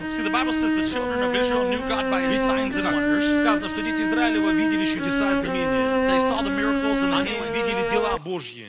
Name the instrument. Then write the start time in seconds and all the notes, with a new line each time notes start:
cello
0.00 D#4
0.91 B3
1.79 C4
2.71 D4
3.60 D#4
4.98 C#4
5.46 C4
6.36 C#4
7.26 A#3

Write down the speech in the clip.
See, the Bible says the children of Israel knew God by his signs and wonders. Сказано, что дети Израилева видели чудеса и знамения. They saw the miracles and the Они healings. видели дела Божьи.